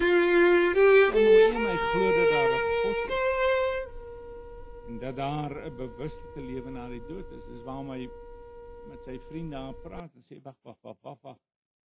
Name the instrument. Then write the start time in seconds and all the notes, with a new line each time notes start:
violin
0.00 F4
0.74 G4
1.13 A4
1.54 A#4
3.08 C5
3.85 A#4